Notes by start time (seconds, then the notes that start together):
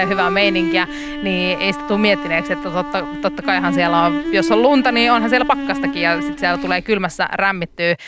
0.00 G4
0.42 E4
0.85 D4
3.42 C#4
3.81 D4
4.23 E4
4.68 D4
5.51 C#4
5.93 D4
6.37 C#4